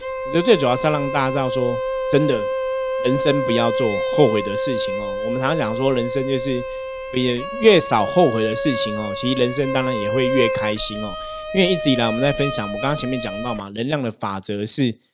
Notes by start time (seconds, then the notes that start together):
0.00 C5
7.36 C#5
9.62 C5
10.75 D#5